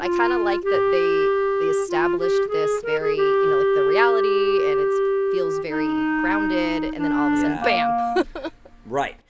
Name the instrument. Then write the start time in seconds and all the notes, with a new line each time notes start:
clarinet
0.00 F4
0.62 G4
1.88 F4
2.18 G4
2.47 G#4
2.83 A#4
3.00 G#4
3.16 G4
5.67 D#4
6.95 D4
7.57 A#3